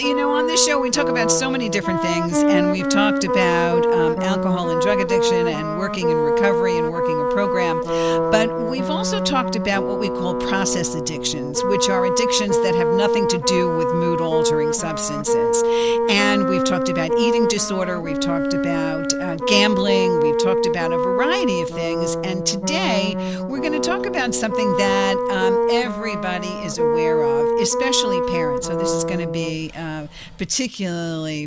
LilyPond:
\new Staff \with { instrumentName = "bassoon" } { \time 4/4 \tempo 4 = 65 b4 e4 e'8 d'8 cis'8 b8 | ais8 fis8 b8 ais8 gis8 ais4 b8~ | b8 e4 fis4 b,4.~ | b,8 b4 ais4 b4 ais8 |
gis8 ais4 c'4 ais8 gis8 cis'8~ | cis'4 b8 ais4 b4 e8~ | e8 fis4 b,4 b4 ais8 | gis4 ais4 b4 e4 | }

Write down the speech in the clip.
you know, on this show, we talk about so many different things, and we've talked about um, alcohol and drug addiction and working in recovery and working a program. But we've also talked about what we call process addictions, which are addictions that have nothing to do with mood altering substances. And we've talked about eating disorder, we've talked about uh, gambling, we've talked about a variety of things. And today, we're going to talk about something that um, everybody is aware of of, especially parents. So, this is going to be uh, particularly